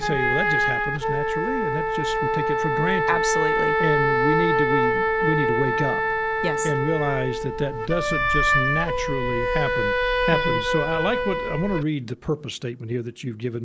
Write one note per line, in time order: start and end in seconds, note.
0.00 0.98 G#4
1.01 7.89 A4
7.89 8.86 D5
8.86 11.81 B4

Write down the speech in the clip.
say, well, that just happens naturally, and that's just, we take it for granted. Absolutely. And we need to, we, we need to wake up. Yes. And realize that that doesn't just naturally happen. Happen. Mm-hmm. So I like what I want to read the purpose statement here that you've given